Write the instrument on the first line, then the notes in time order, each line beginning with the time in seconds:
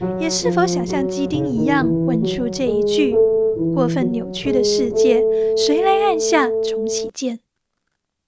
tuba
0.00 F#3
0.43 F3
0.87 F#3
1.33 C#3
1.56 D#3
1.79 E3
2.21 F#3
2.65 G#3
3.11 A3
3.56 E3
3.99 F#3
4.44 G#3
4.92 A3